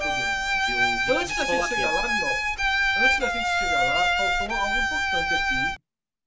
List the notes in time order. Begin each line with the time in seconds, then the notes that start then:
0.00 G5
1.28 G#5
2.58 G5
3.20 F5
4.49 G5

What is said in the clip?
Podemos. De um de Antes da gente chegar lá, Mioca, antes da gente chegar lá, faltou algo importante aqui,